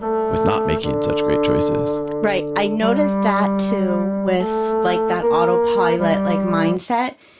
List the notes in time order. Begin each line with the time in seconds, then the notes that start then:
0.00 A3
0.82 D3
2.80 G3
4.37 A3
5.21 A#3
5.98 G3